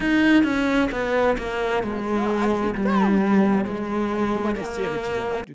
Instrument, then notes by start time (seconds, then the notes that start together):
cello
0.00 D#4
0.43 C#4
0.91 B3
1.38 A#3
1.83 G#3
2.74 G3
3.64 G#3
4.55 A#3